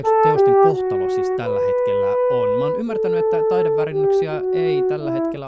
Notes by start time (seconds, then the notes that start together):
0.03 A4
0.35 G4
0.70 F#4
1.43 B4
2.86 A4
3.91 G4
4.28 F#4
4.99 E4